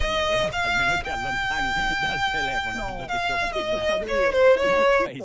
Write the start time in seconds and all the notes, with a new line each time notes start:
0.00 D#5
0.52 F5
1.04 G5
3.08 F5
3.52 D#5
4.08 C#5
4.32 C5
4.57 C#5